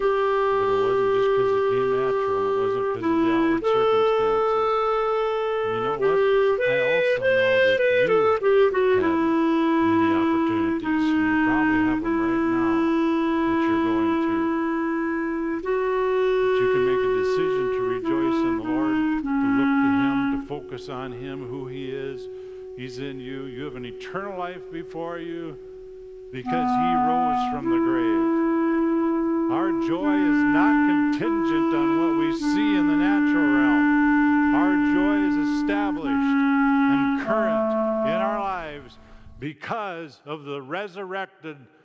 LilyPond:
\new Staff \with { instrumentName = "clarinet" } { \time 4/4 \tempo 4 = 50 g'2~ g'8 e'8 a'4~ | a'4 g'8 b'8 c''8 b'16 a'16 g'16 fis'16 e'8~ | e'4 dis'4 e'2~ | e'4 fis'2 e'8 dis'8 |
cis'4 fis'2.~ | fis'2 b4 e'4~ | e'4 d'4 e'4 d'4~ | d'2 cis'4 a4 | }